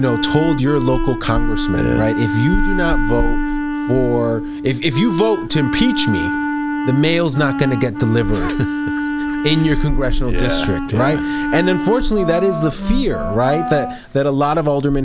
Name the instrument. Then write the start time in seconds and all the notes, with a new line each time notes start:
clarinet
0.00 D4
0.62 E4
1.23 D4
4.89 E4
5.48 D4
7.29 C#4
7.91 D4
10.30 C#4
10.92 D4
12.12 A3
12.74 G3
13.08 A3
13.37 B3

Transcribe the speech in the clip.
know, told your local congressman, right, if you do not vote for, if, if you vote to impeach me, the mail's not going to get delivered. in your congressional district, right? And unfortunately, that is the fear, right? That that a lot of aldermen